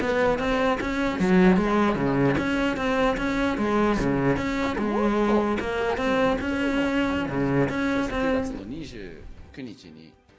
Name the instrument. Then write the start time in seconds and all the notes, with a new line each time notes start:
cello
0.00 B3
0.39 C4
0.80 C#4
1.19 F#3
1.56 G#3
1.95 C#3
2.37 C#4
2.76 C4
3.17 C#4
3.57 G#3
3.99 C#3
4.36 C#4
4.77 G#3
5.59 A#3
5.97 C4
6.40 C#4
7.28 C#3
7.69 C#4
8.10 C4